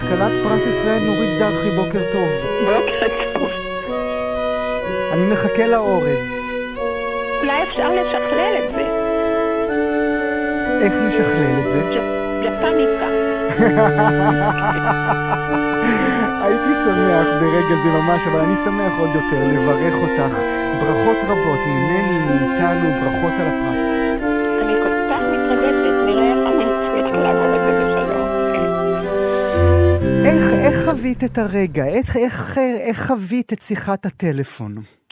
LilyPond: <<
  \new Staff \with { instrumentName = "clarinet" } { \time 4/4 \tempo 4 = 62 dis''2 cis''2 | dis''4 cis''4 b'4 cis''4 | d''4 e''4 fis''2 | e''2 fis''2~ |
fis''4 g''4 ais''4 a''4~ | a''4 g''4 a''4 g''4~ | g''4 f''2 e''4 | f''4 e''4 d''4 c''4 | }
  \new Staff \with { instrumentName = "viola" } { \time 4/4 fis'4 b'4 ais'8 b'8 cis''4~ | cis''8 b'4 ais'8 b'4 cis''4 | b'4 a'2 b'4~ | b'4 a'2 d''4~ |
d''1 | a'8 ais'8 c''2.~ | c''8 ais'8 a'4 g'2 | a'4 g'4. f'8 e'4 | }
  \new Staff \with { instrumentName = "cello" } { \time 4/4 dis'8 e'8 fis'2.~ | fis'1~ | fis'4 e'4 d'2~ | d'4 cis'4 d'4 a'4~ |
a'4 d'4 g'4 f'4~ | f'4 e'4 f'2 | e'4 f'4 d'4 c'4~ | c'2 b4 g4 | }
  \new Staff \with { instrumentName = "tuba" } { \time 4/4 b,8 cis8 dis8 e8 fis8 gis8 ais8 fis8 | b4 fis4 b4 ais4 | b4 cis'4 d'8 cis'8 b8 a8 | g4 a4 d2 |
d'8 c'8 ais8 a8 g4 d'4 | c'4 ais8 a8 g8 f8 c'4~ | c'4 d'4 b4 c'4 | f4 g8 f8 g8 f,8 c4 | }
>>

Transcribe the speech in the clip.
כלת פרס ישראל נורית זרחי, בוקר טוב. בוקר טוב. אני מחכה לאורז. אולי אפשר לשכלל את זה. איך נשכלל את זה? ג'פניקה. הייתי שמח ברגע זה ממש, אבל אני שמח עוד יותר לברך אותך. ברכות רבות ממני, מאיתנו, ברכות על הפרס. אני כל כך מתרגשת, נראה איך אני אצליח לעבור את זה בשלום, כן. איך, איך חווית את הרגע? איך, איך, איך חווית את שיחת הטלפון?